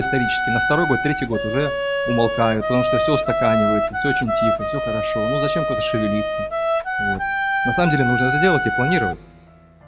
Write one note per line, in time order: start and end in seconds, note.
0.00 1.30 F#5
1.30 2.59 C#5
2.59 3.24 D#5
3.24 3.90 E5
3.91 4.24 F#5
4.26 4.58 E5
4.58 6.50 D#5
6.50 6.82 E5
6.84 7.16 F#5
7.17 7.83 G5
7.83 9.13 F#5